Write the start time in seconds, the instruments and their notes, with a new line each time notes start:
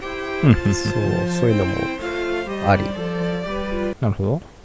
0.00 cello E4, viola G4, violin C5 G5
0.50 viola F4, cello F4, violin A5
1.00 cello F3
1.49 cello C4, viola E4, violin G5
1.98 cello A3, viola F4, violin F5
2.46 cello G3, viola G4, violin D#5
2.74 violin D5
2.95 cello F3, viola A4
3.43 cello G3, viola G4, violin B4
3.71 viola F4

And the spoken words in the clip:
うんそうそういうのもあり。なるほど。